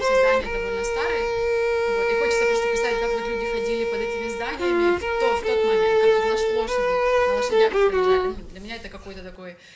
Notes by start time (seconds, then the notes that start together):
0.00 C5
0.44 A#4
4.58 F4
5.00 A#4
5.43 A4
6.67 B4
7.50 A4
7.72 G4
7.92 F#4